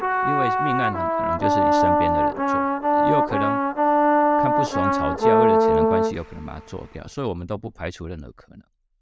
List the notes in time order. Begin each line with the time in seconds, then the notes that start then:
0.00 F#4
0.93 E4
1.40 D4
2.36 C#4
2.81 D4
3.31 C#4
3.75 D4
4.71 C#4
5.18 A3